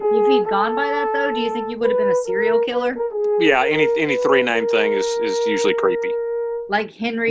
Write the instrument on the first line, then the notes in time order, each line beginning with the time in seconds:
horn
0.00 G#4
0.44 A4
1.81 B4
2.25 A#4
2.70 B4
2.96 A#4
3.11 G#4
3.59 A#4
4.06 B4
4.51 A#4